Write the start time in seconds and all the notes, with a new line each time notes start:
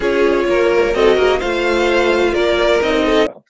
0.00 C#4 F4 G#4 C#5
0.48 A#3 A#4
0.93 C4 F#4 A4 D#5
1.15 A#3 A#4
1.40 A3 F4 C5 F5
2.33 A#3 A#4 D5
2.81 C4 D#4 D#5
3.05 A4